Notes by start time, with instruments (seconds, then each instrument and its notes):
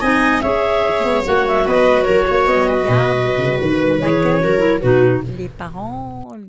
0.00 tuba C4, clarinet D#4 G#5, viola D#5
0.40 tuba C#4, clarinet G#4 E5, viola C#5
1.03 tuba B3
1.24 tuba A#3, clarinet F#4 F#5
1.47 clarinet E5
1.66 tuba B3, viola B4, clarinet D#5
2.02 tuba F#3, viola A#4, clarinet C#5
2.27 tuba A#3, viola C#5
2.46 tuba B3, clarinet D#5
2.68 viola B4
2.88 tuba B2
3.38 tuba C#3
3.60 tuba D#3, clarinet B4
3.99 tuba E3, clarinet G#4 C#5
4.40 tuba F#3, clarinet F#4, viola A#4
4.58 clarinet E4
4.80 tuba B2, clarinet D#4 B4, viola F#4